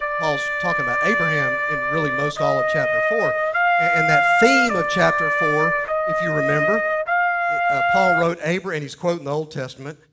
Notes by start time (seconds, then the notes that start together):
0.00 D5
2.36 D#5
3.53 F5
4.69 D5
5.87 D#5
7.06 F5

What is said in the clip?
Paul's talking about Abraham in really most all of chapter 4. And, and that theme of chapter 4, if you remember, uh, Paul wrote Abraham, and he's quoting the Old Testament.